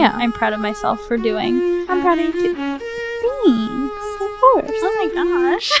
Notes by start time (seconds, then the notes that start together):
0.00 G#4
1.17 F#4
1.40 F4
1.88 C#4
2.10 D#4
2.33 F4
2.55 C#4
2.79 A#4
3.26 G#4
4.67 A4
5.12 F4